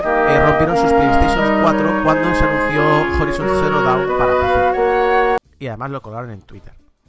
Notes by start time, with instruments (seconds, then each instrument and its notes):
0.00 bassoon D#3, clarinet A#3, oboe G4, flute D#5
0.67 bassoon A#3, clarinet C#4, oboe A#4, flute F5
1.04 bassoon G#3
1.35 bassoon G3, clarinet D#4, flute D#5
1.70 flute C#5
2.03 bassoon G#3, oboe G#4, flute C5
2.71 bassoon C#3, clarinet F4, flute C#5
3.39 bassoon F#3, clarinet F#4, oboe A#4
4.06 bassoon B3, oboe B4, flute D#5
4.41 flute F5
4.72 bassoon A#3, oboe C#5, flute F#5